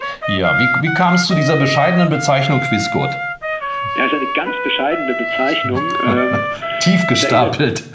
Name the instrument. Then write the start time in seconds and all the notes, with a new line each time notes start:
trumpet
0.00 C#5
0.21 D#5
0.43 F5
0.85 F#5
1.06 F5
1.29 D#5
2.11 F5
3.41 D#5
3.60 C#5
4.44 B4
4.89 E5
5.74 C#5
6.15 D5
6.61 E5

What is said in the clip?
Ja, wie, wie kam es zu dieser bescheidenen Bezeichnung Quizgott? Ja, ist eine ganz bescheidene Bezeichnung. Ähm, Tief gestapelt.